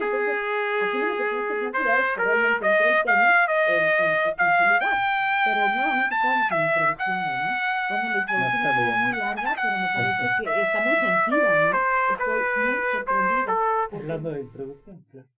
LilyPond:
\new Staff \with { instrumentName = "trumpet" } { \time 4/4 \tempo 4 = 138 gis'1 | c''4 ais'4 dis''4 f''4 | dis''2 f''4 g''4~ | g''2 a''4 e''4 |
fis''2. gis''4~ | gis''4 fis''8 gis''16 a''16 fis''2 | e''2 d''4 c''4 | b'2 c''4 a'4 | }